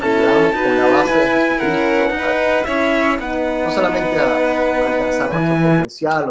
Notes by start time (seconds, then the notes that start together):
0.00 C#4 E4 A4 A5
0.52 D#4 F#4 B4
1.04 E4 G#5
1.57 C#4 A#4 F#5
2.10 D#4
2.18 B4
2.63 C#4 E4 C#5 E5
3.18 B3 D#4 B4 F#5
5.31 E3 E4 G#5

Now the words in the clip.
ayudamos con la base de Jesucristo no solamente a, alcanzar nuestro potencial